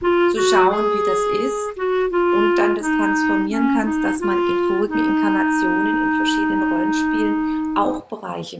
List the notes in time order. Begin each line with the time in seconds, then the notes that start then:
0.01 F4
0.34 F#4
0.69 G#4
1.76 F#4
2.09 F4
2.79 D#4
3.49 C#4
3.82 D#4
4.19 F4
4.87 D#4